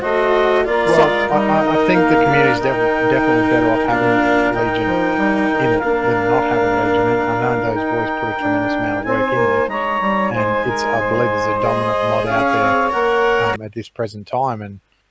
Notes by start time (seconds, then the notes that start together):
0.00 A3 F#4 C5 D#5
0.64 A#3 F4 A#4 D5
0.96 G#3
1.28 G3 D#4 D#5
1.64 D#3
1.93 A#3 F5
2.29 D4
2.59 D#3 D#4 G5
3.89 A#2 D4 F5
4.52 D#3 D#4 G5
4.86 F3
5.17 G3
5.52 D#3
5.78 A#3 D4 F5
7.74 D#4 G5
8.40 D4
9.03 C4 C5 G#5
9.34 A#3
9.67 G#3 C#5 A#5
10.00 G3
10.30 G#3 C5 G#5
10.65 A#4
10.98 C5
11.60 G#4 D#5
12.25 C#4 C#5 F5
12.59 C4
12.89 A#3 A#4 F#5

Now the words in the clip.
Well, So- I, I I think the community is def- definitely better off having Legion in it than not having Legion. And I know those boys put a tremendous amount of work in there, and it's I believe there's a dominant mod out there um, at this present time, and